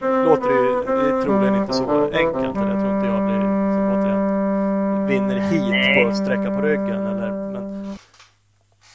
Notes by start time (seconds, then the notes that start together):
0.01 C4
0.40 B3
0.86 C4
1.26 G3
1.67 C3
1.86 D3
2.12 E3
2.32 C3
2.53 G3